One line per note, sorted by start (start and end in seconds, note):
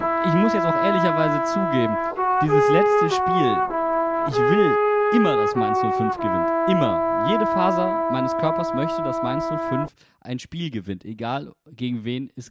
0.00 2.15 E4
2.16 2.47 F#4
2.48 3.10 G#4
3.10 3.69 F#4
3.69 4.31 E4
4.32 5.55 G#4
5.55 6.17 F#4
6.17 9.88 E4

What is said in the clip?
ich muss jetzt auch ehrlicherweise zugeben, dieses letzte Spiel, ich will immer, dass Mainz 05 gewinnt. Immer. Jede Faser meines Körpers möchte, dass Mainz 05 ein Spiel gewinnt, egal gegen wen es